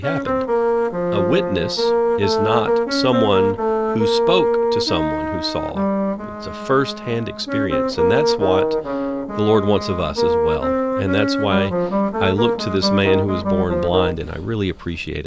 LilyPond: \new Staff \with { instrumentName = "bassoon" } { \time 4/4 \tempo 4 = 136 cis'8 c'8 ais4 f2 | ais4 a4 ais8 cis'8 c'8 ais8 | a4 ais2 dis'4~ | dis'4 g4 gis2~ |
gis4 cis'8 c'8 ais4 dis4 | cis4 gis2 ais4 | c'4 cis'4 g8 f8 g8 a8 | ais8 gis8 g8 dis8 gis8 g8 f8 dis8 | }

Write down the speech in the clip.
happened. A witness is not someone who spoke to someone who saw. It's a first hand experience. And that's what the Lord wants of us as well. And that's why I look to this man who was born blind and I really appreciate